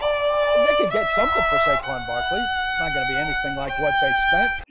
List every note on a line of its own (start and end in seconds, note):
0.00 0.90 D5
0.90 1.82 E5
1.82 3.67 F#5
3.68 4.60 G5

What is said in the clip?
they could get something for Saquon Barkley. It's not going to be anything like what they spent